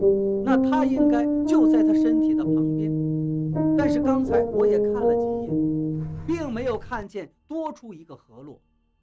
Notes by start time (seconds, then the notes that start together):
0.00 G3
0.46 C4
0.96 D4
1.44 D#4
2.43 D#3
3.55 D#4
3.80 D4
4.02 C4
4.29 A#3
4.52 G#3
5.00 A#3
5.47 D#3